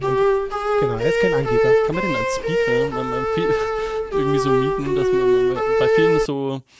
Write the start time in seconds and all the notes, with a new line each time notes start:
0.01 G4
0.50 G#4
0.99 A#4
1.43 A4
1.93 C5
2.43 A#4
2.90 A4
4.11 G4
4.85 F#4
5.55 A4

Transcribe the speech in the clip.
Und genau, er ist kein Angeber. Kann man den als Speaker man, man viel, irgendwie so mieten, dass man, man, bei vielen so